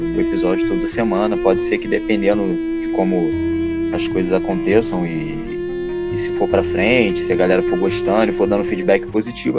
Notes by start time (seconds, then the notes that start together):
0.00 E4
0.93 F4
1.84 E4
5.46 F4